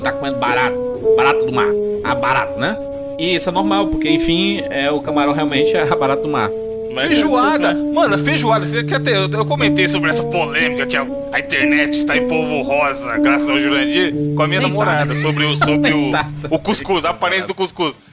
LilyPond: \new Staff \with { instrumentName = "tuba" } { \time 4/4 \tempo 4 = 119 cis'4 b4 a4 gis4 | cis'2. dis'4 | e'4 cis'4 d'4 a4~ | a2 d'2 |
d2. d'4 | ais4 b4 cis'4 d'4 | b4 cis'4 d'2 | d2. d'4 | }